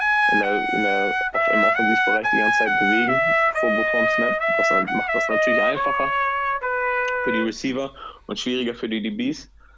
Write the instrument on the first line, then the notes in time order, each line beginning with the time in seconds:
trumpet
0.00 G#5
0.43 F#5
1.33 E5
1.74 F#5
2.23 G#5
2.66 F#5
3.08 E5
3.54 D#5
4.39 E5
4.87 F#5
5.08 E5
5.29 D#5
5.75 C#5
6.61 B4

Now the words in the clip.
in der, in der im Offensivbereich die ganze Zeit bewegen, bevor, bevor dem Snap. Das macht das natürlich einfacher für die Receiver und schwieriger für die DBs.